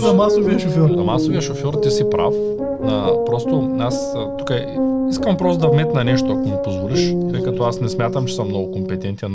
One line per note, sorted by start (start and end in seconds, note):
0.01 0.20 A#3
0.20 0.42 G#3
0.44 0.87 F#3
0.87 1.08 F3
1.08 1.27 D#3
1.27 1.70 C#3
1.73 2.58 G#3
2.58 2.80 C#4
2.81 3.03 C4
3.03 3.44 A#3
3.44 3.87 C4
3.88 4.74 C#4
4.74 5.18 C4
5.18 5.40 C#4
5.40 5.59 C4
5.59 6.03 A#3
6.05 6.47 C4
6.47 6.90 C#4
6.93 7.35 F3
7.35 9.07 F#3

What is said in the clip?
за масовия шофьор. За масовия шофьор ти си прав. На, просто аз тук искам просто да вметна нещо, ако ми позволиш, тъй като аз не смятам, че съм много компетентен